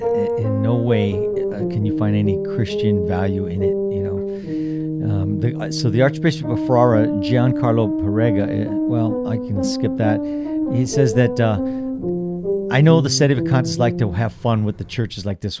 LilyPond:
\new Staff \with { instrumentName = "tuba" } { \time 4/4 \tempo 4 = 135 ais4 c'4 ais8 gis8 g8 f8 | dis4 g4 gis2 | g2 dis2~ | dis2~ dis8 dis'4 d'8~ |
d'4. dis'4 d'4 dis'8~ | dis'8 b4 c'4 d'4 dis'8 | c'8 a8 b4 c'4 f4 | g4 c4 e4 f4 | }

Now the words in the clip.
in no way uh, can you find any Christian value in it. You know, um, the, so the Archbishop of Ferrara, Giancarlo Parega. Uh, well, I can skip that. He says that uh, I know the set of Sedevacantists like to have fun with the churches like this